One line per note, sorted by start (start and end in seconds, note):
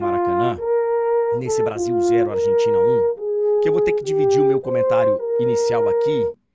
0.00 0.57 F4
0.57 1.44 A#4
1.45 1.74 A4
1.75 2.30 F4
2.30 3.16 A#4
3.17 4.03 G#4
4.03 4.60 G4
4.63 5.19 C5
5.19 6.34 A#4